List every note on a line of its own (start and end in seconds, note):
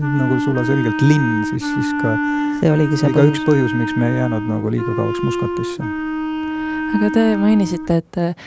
0.00 0.53 D4
0.53 1.58 D#4
1.58 2.64 D4
2.65 4.74 D#4
4.74 5.77 F4
5.77 7.88 D#4